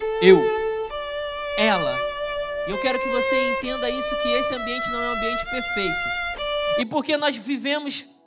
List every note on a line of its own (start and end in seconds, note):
0.00 0.90 A4
0.90 2.71 D5
2.71 3.62 C5
3.64 4.55 D5
4.56 5.45 E5
5.45 6.36 F5
6.37 6.81 D5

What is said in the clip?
Eu ela. E eu quero que você entenda isso, que esse ambiente não é um ambiente perfeito. E porque nós vivemos,